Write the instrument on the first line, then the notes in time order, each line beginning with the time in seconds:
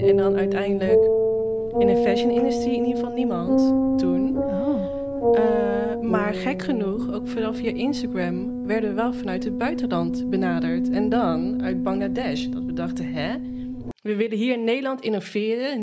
tuba
0.00 G3
0.87 A3
1.73 A#3
3.46 C4
4.35 C#4
5.21 A#3
6.08 F#3
6.94 B3